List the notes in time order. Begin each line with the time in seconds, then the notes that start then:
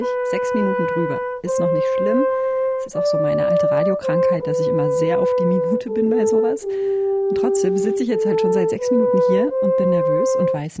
0.00 B4
1.45 C5
2.93 D5
4.02 C5
4.39 B4
5.86 A4
6.62 G4
8.08 A4
8.77 B4
9.49 C5